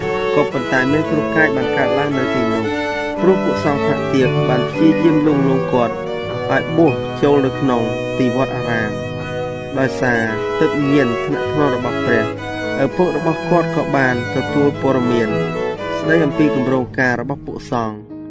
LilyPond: <<
  \new Staff \with { instrumentName = "violin" } { \time 4/4 \tempo 4 = 114 cis''4 e''4 cis''4 d''4 | e''4 fis''4 e''2 | d''4 b'4 cis''4. d''8~ | d''4 dis''2.~ |
dis''2. e''16 fis''16 e''8~ | e''4. dis''4 e''4 fis''8~ | fis''8 gis''2 fis''4. | e''2 d''4 cis''4 | }
  \new Staff \with { instrumentName = "violin" } { \time 4/4 a'4 b'4. a'4 gis'8 | a'2 b'4 a'8 g'8 | fis'4 d'4 g'4 fis'4~ | fis'1~ |
fis'2.~ fis'8 b'8~ | b'8 cis''4 b'4 gis'4 b'8~ | b'1~ | b'8 a'8 gis'8 a'8 b'8 gis'8 a'4 | }
  \new Staff \with { instrumentName = "horn" } { \time 4/4 fis'4 e'2 d'4 | e'4 d'2 cis'4 | a4 b2 ais4 | b1~ |
b2~ b8 cis'4 gis'8~ | gis'8 fis'2 e'4 dis'8~ | dis'8 e'2~ e'8 d'4 | e'4 b4 e'2 | }
  \new Staff \with { instrumentName = "double bass" } { \time 4/4 fis4 gis4 a4 b4 | cis'4 d'4 g4 a4 | d4 g8 fis8 e4 fis4 | b,1~ |
b,4. b4 ais4 gis8~ | gis8 ais4 b4 cis'4 b8 | a8 gis8 fis8 e4 b4 a8 | gis8 fis8 e8 fis8 gis8 e8 a4 | }
>>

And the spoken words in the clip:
ក៏ប៉ុន្តែមានគ្រោះកាចបានកើតឡើងនៅទីនោះព្រោះពួកសង្ឃថ្នាក់ទាបបានព្យាយាមលួងលោមគាត់ឲ្យបួសចូលនៅក្នុងទីវត្តអារាមដោយសារទឹកញៀនថ្នាក់ធ្នន់របស់ព្រះឪពុករបស់គាត់ក៏បានទទួលព័ត៌មានស្ដីអំពីគម្រោងការរបស់ពួកសង្ឃ